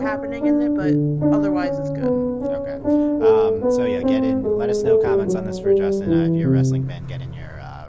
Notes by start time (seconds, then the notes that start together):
0.00 C#4
0.40 D4
0.80 D3
1.21 D4
1.61 C#4
2.01 B3
2.40 C#4
2.84 D4
3.20 A3
3.61 B3
4.02 C4
4.43 G#3
4.84 A3
5.04 G3
5.26 F#3
5.64 G3
6.06 E3
6.43 C3